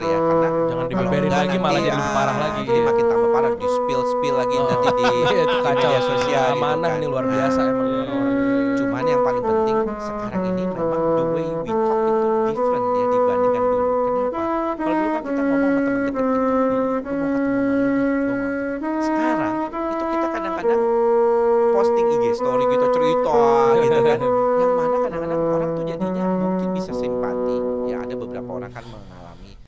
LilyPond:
\new Staff \with { instrumentName = "bassoon" } { \time 4/4 \tempo 4 = 67 e4 fis4 gis4 ais4 | b1 | c'4 cis'4 b8 a8 gis8 fis8 | e4 a4 b2 |
e'8 dis'8 cis'4 c'4 cis'4~ | cis'4 dis'4 e'4 ais4~ | ais4 b4 ais4 b4 | e4 fis4 b,2 | }